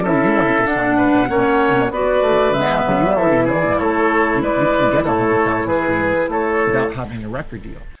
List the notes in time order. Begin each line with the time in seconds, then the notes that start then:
0.00 C#4 E4 A4 E5
0.65 D4 F#5
0.97 B4
1.28 A#3 C#4 C#5
1.90 B3 F#4 B4 D5
2.21 A3
2.53 G#3 B3 E5
2.85 F#3
3.15 E3 E4 A4
3.44 G#4 D5
3.79 A3 A4 C#5
4.41 G#3 B4 D5
5.04 A3 A4 C#5
5.64 E3 G#4 B4
6.28 A3 A4 C#5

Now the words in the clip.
know you want to get signed one day, but you know now, but you already know now you you can get a hundred thousand streams without having a record deal.